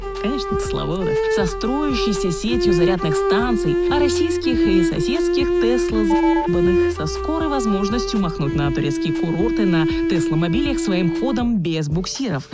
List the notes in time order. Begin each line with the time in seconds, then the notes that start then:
0.01 G4
1.00 A4
1.48 G4
2.48 F4
2.98 G4
3.46 F4
4.43 E4
4.96 F4
5.93 E4
6.44 F4
6.95 G4
8.44 E4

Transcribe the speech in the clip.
конечно, Тесловодов, со строящейся сетью зарядных станций, а российских и соседских Тесла со скорой возможностью махнуть на турецкие курорты на Тесла-мобилях своим ходом без буксиров.